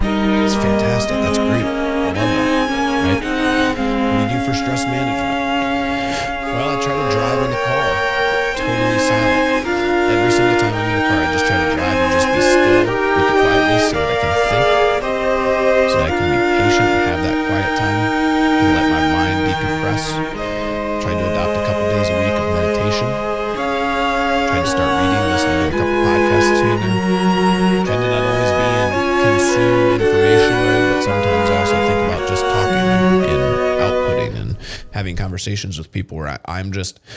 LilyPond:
<<
  \new Staff \with { instrumentName = "violin" } { \time 4/4 \tempo 4 = 56 dis''2 gis''4 fis''8 f''8~ | f''2. g''4 | gis''4 f''4 g''4 gis''4 | g''4 f''4 dis''4 f''4 |
g''2. dis''4~ | dis''2 f''4 fis''4 | gis''4 ais''4 gis''2 | fis''4 f''4 fis''4 dis''4 | }
  \new Staff \with { instrumentName = "violin" } { \time 4/4 ais'4 gis'2.~ | gis'2 cis''2 | c''4 ais'2 c''4 | ais'8 dis''8 d''4 c''4 ais'4~ |
ais'2. c''4~ | c''2 cis''2 | b'4 ais'4 dis''4 cis''8 b'8 | a'8 b'4. cis''4. b'8 | }
  \new Staff \with { instrumentName = "viola" } { \time 4/4 dis'8 ais8 c'8 cis'8 dis'8 cis'8 dis'8 c'8 | cis'2 gis'4 ais'4 | dis'4 f'4 dis'4. f'8 | g'8. gis'16 ais'8 gis'8 g'4 f'4 |
dis'1 | gis'2. cis'8 dis'8 | f'4 fis'2 f'4 | fis'4 gis'4 fis'2 | }
  \new Staff \with { instrumentName = "cello" } { \time 4/4 g4 gis8 ais8 c'8 ais8 c'8 gis8 | cis'2~ cis'8 c'8 ais4 | c'4 d'4 dis'8 ais8 c'8 d'8 | dis'4 ais4 c'4 d'4 |
dis'2 dis4 gis4~ | gis2 cis'4 ais4 | gis4 fis4 b4 cis'4 | d'4 gis4 ais8 fis8 b4 | }
>>